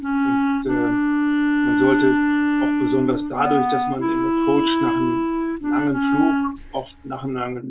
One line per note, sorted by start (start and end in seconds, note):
0.00 0.64 C#4
0.65 3.32 D4
3.32 3.96 B3
3.98 5.58 E4
5.59 5.89 D4
5.89 6.53 C#4